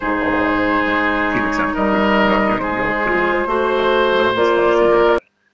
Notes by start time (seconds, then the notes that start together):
0.00 G#2 D#4 G#4 C5
0.86 G#3
1.31 C#5
1.73 G3 A#4 D#5
2.58 G#3 G#4 C5
3.04 F4
3.46 A3 F#4 C5
4.35 A#3 F4 D5
4.77 A#4